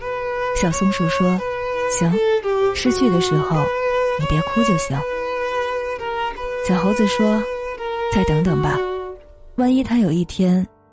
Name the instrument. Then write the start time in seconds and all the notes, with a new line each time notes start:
violin
0.00 B4
0.70 C#5
1.38 B4
2.11 A4
2.43 G4
2.84 F#4
3.54 B4
4.20 C#5
4.94 B4
5.98 A#4
6.36 B4
7.77 A#4
8.45 F#4